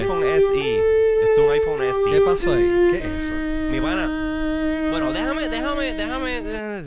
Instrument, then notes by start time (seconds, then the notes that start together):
viola
0.00 G4
0.60 A4
1.78 G4
2.41 F4
2.99 D#4